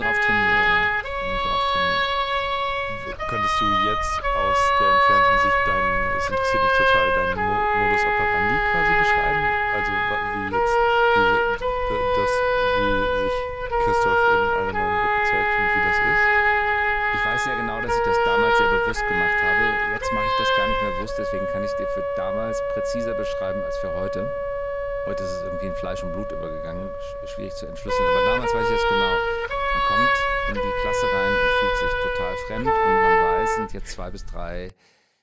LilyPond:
\new Staff \with { instrumentName = "oboe" } { \time 4/4 \tempo 4 = 57 gis'4 cis''2 dis''4 | cis''2 c''4 gis'4~ | gis'2 ais'4 b'4~ | b'4 ais'4 gis'2~ |
gis'4 ais'4 gis'4 c''4 | cis''1~ | cis''2~ cis''8 b'8 ais'4 | cis''4 b'2 a'4 | }